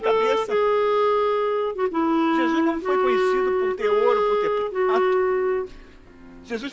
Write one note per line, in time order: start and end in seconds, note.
0.00 0.47 A4
0.47 1.75 G#4
1.75 1.87 F#4
1.90 2.81 E4
2.81 3.76 F#4
3.77 4.71 G#4
4.71 5.66 F#4